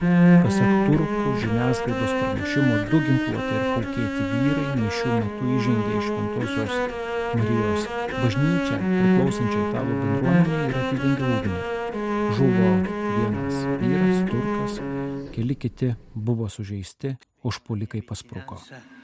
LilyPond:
\new Staff \with { instrumentName = "cello" } { \time 4/4 \tempo 4 = 126 f4 g4 gis4 ais4 | c'4 d'4 dis'4 c'4 | cis'2 ais4 gis4~ | gis4. cis'8 b8 ais4 gis8~ |
gis8 ais8 c'8 cis'4 fis4 gis8~ | gis8 cis4 f8 ais8 c'8 cis'8 c'8 | ais4 gis4 fis4 gis4 | cis4 fis4 gis4 cis4 | }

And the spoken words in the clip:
Pasak turkų žiniasklaidos pranešimo, du ginkluoti ir kaukėti vyrai mišių metu įžengė iš Šventojios Marijos bažnyčią, priklausančią italų bendruomeniai ir atidengė ugnį. Žuvo vienas vyras, turkas, keli kiti buvo sužeisti, užpulikai paspruko.